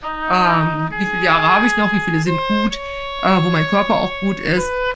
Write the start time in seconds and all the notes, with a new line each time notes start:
0.02 D#4
0.90 G#4
2.26 C5
2.70 C#5
4.55 B4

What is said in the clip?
Ähm, wie viele Jahre habe ich noch? Wie viele sind gut? Äh, wo mein Körper auch gut ist.